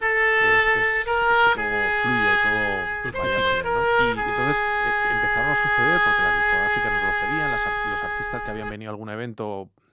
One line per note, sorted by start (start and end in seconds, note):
0.01 1.05 A4
1.06 1.56 A#4
1.56 3.13 G#4
3.14 3.64 C5
3.64 4.16 A#4
4.16 8.72 G#4